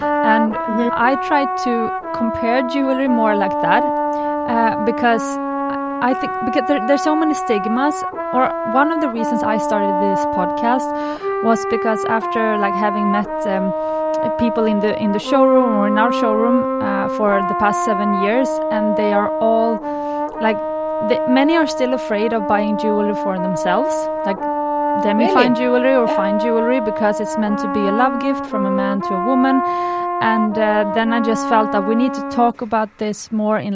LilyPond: \new Staff \with { instrumentName = "trombone" } { \time 4/4 \tempo 4 = 59 d'8 e'8 fis'4 e'4 d'4~ | d'4 cis'4 fis'2 | e'4 d'2 g'4 | f'4 dis'2 c'4~ |
c'4 f'4 dis'4. d'8 | dis'2 d'4 dis'4 | d'4 dis'2 cis'4 | c'8 f'4. dis'8 cis'4. | }